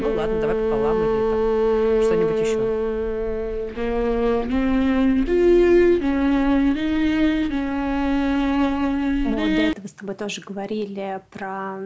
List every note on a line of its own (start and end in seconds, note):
0.00 3.75 A3
3.76 4.49 A#3
4.49 5.24 C4
5.27 6.00 F4
6.00 6.75 C#4
6.75 7.50 D#4
7.50 9.37 C#4
9.37 9.73 D#4